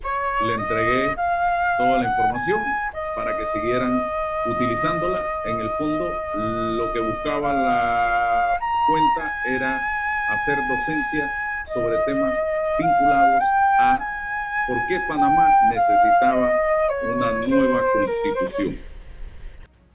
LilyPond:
\new Staff \with { instrumentName = "flute" } { \time 4/4 \tempo 4 = 103 cis''4 dis''4 f''4. fis''8 | gis''4 dis''2.~ | dis''1~ | dis''8. f''2 ais''4 gis''16~ |
gis''1 | dis''2 f''4 g''4 | gis''2 g''4 f''4 | dis''4 cis''4 c''4 ais'8 c''16 cis''16 | }